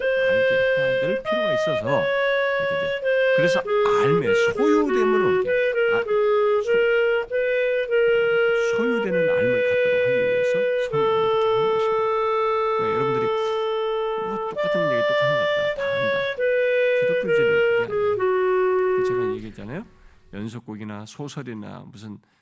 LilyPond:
\new Staff \with { instrumentName = "clarinet" } { \time 4/4 \tempo 4 = 99 c''2 dis''4 cis''4~ | cis''4 c''4 gis'4 ais'8 gis'8 | fis'4 b'8 ais'8 gis'4 ais'4 | b'4 ais'2 b'4~ |
b'2 a'2~ | a'1 | d''2 cis''4 b'4~ | b'8 ais'4 gis'8 fis'2 | }